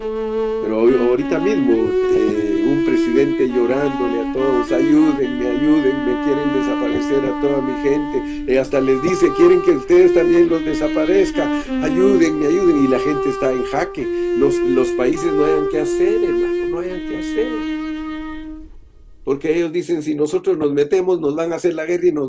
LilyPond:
\new Staff \with { instrumentName = "viola" } { \time 4/4 \tempo 4 = 103 a4. b8 cis'4 fis'4 | e'2 cis'4. d'8 | e'8 cis'8 d'2.~ | d'2. g'4~ |
g'4 f'4 dis'4. d'8 | c'4 g'2. | f'2 g'4 f'4~ | f'4 dis'2. | }